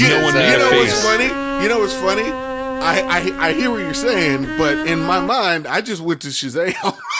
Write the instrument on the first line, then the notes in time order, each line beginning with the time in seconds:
cello
0.01 F4
0.43 F#4
0.85 G#4
1.01 F4
1.27 C#4
1.68 C4
3.16 C#4
4.45 D#4
4.87 C#4